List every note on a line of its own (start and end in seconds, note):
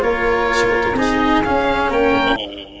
0.00 0.93 A#3
0.00 0.94 F4
0.00 0.97 A#4
0.00 0.96 C#5
0.93 1.40 C4
0.93 1.44 D#4
0.93 1.89 G#4
0.93 1.43 D#5
1.43 2.36 C#4
1.43 1.89 C#4
1.43 1.90 F5
1.89 2.36 A#3
1.89 2.36 A#4
1.89 2.36 G5